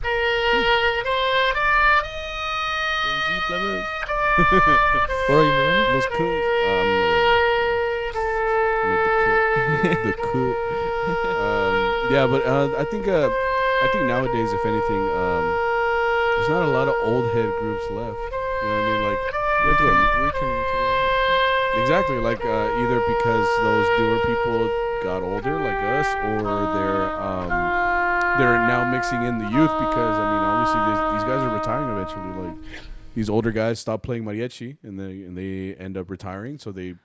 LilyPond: \new Staff \with { instrumentName = "oboe" } { \time 4/4 \tempo 4 = 59 ais'4 c''8 d''8 dis''2 | d''4 c''4 ais'2 | a'2 ais'2~ | ais'4 c''4 ais'2~ |
ais'2 c''4 d''4 | c''2 ais'2~ | ais'4 g'4 dis'4 f'4~ | f'4 dis'2. | }